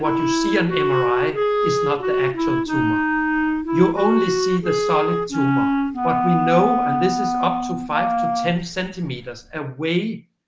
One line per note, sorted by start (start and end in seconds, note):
0.00 0.66 E4
0.67 1.32 F#4
1.32 1.98 G#4
1.99 2.32 F#4
2.33 2.65 E4
2.65 3.64 D#4
3.64 3.93 E4
3.93 4.59 F#4
4.62 5.27 G#4
5.28 5.93 C#4
5.93 7.90 B3
7.90 8.56 A#3